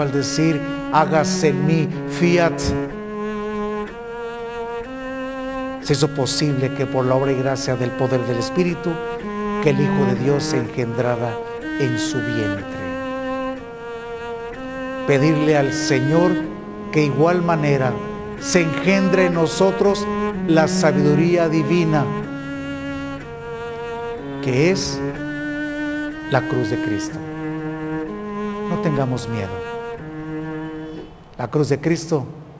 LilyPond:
\new Staff \with { instrumentName = "cello" } { \time 4/4 \tempo 4 = 62 cis'4 fis4 cis4 gis4 | ais4 c'4 cis'2 | c'4 ais8 gis8 g8 dis8 ais4 | dis'8 d'8 c'4 ais4 c'4 |
dis'4 gis2 cis'8 c'8 | ais8 gis8 fis4 gis4 cis'4 | ais4 cis4 d'4 dis'4 | dis4 gis4 ais4 dis4 | }